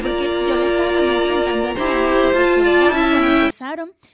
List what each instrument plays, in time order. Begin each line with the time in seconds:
0.00 cello A#3, viola F4, violin D5 A#5
1.75 cello E4, viola G4, violin C5
2.33 cello F4, viola F4, violin A5
2.64 violin D5
2.91 cello C#4, viola E4, violin E5
3.21 violin G5